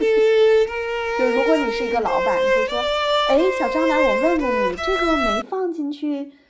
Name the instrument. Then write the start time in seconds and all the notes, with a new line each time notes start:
violin
0.00 A4
0.67 A#4
2.06 C5
2.68 D5
3.37 C5
4.39 B4
4.77 E5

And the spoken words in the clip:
就如果你是一个老板，你会说：“哎，小张来，我问问你，这个没放进去，